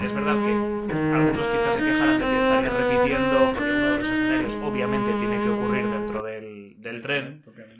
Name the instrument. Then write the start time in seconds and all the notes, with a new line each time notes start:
cello
0.00 G#3
0.92 D#3
1.34 A#3
1.78 D#4
2.20 C4
2.66 B3
3.10 C4
3.58 D4
4.00 D#4
4.44 G#3